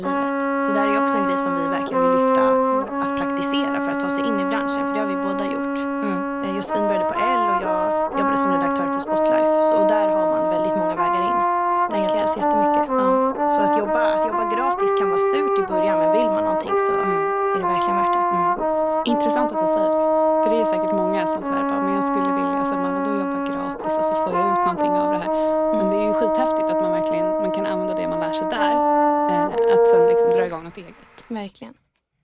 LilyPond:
\new Staff \with { instrumentName = "trombone" } { \time 4/4 \tempo 4 = 63 cis'2 c'4 cis'4~ | cis'2. dis'8 f'8 | dis'8 cis'4 dis'2 f'8~ | f'8 dis'8 d'8 c'8 d'8 dis'8 f'8 g'8~ |
g'8 dis'4 g'4 f'4 dis'8 | d'8 dis'2 cis'4.~ | cis'4 dis'8 f'8 d'8 dis'4.~ | dis'2 d'4 ais4 | }